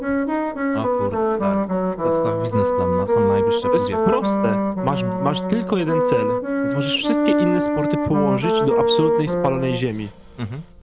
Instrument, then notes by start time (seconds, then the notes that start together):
bassoon
0.00 C#4
0.27 D#4
0.54 C#4
0.80 B3
1.11 A3
1.38 G3
1.68 F#3
1.96 E3
2.50 B3
3.06 A#3
3.61 B3
3.90 A3
4.20 G3
4.75 F#3
5.85 B3
6.41 C#4
7.02 D4
8.11 G3
8.41 A3
8.68 A#3
9.25 F3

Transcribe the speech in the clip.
O kurde, stary. Przedstaw biznesplan na najbliższe To pół jest wieku. proste. Masz, masz tylko jeden cel, więc możesz wszystkie inne sporty położyć do absolutnej spalonej ziemi. Mhm.